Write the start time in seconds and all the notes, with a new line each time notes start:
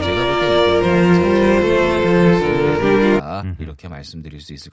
0.00 A#3 F4 A#4 D5
0.81 F3 C5
1.22 G3
1.60 A3 A4
2.03 F3
2.39 D3 A#4
2.80 G3 D4 G4
3.01 F4